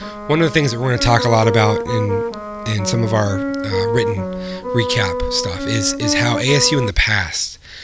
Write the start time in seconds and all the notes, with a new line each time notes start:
0.00 G#3
0.93 C#4
1.15 B3
1.40 A#3
1.85 B3
2.07 A#3
2.30 G#3
2.77 F#3
3.25 C#4
3.69 A#3
4.15 F#3
4.61 B3
5.53 C#4
5.98 D4
6.45 B3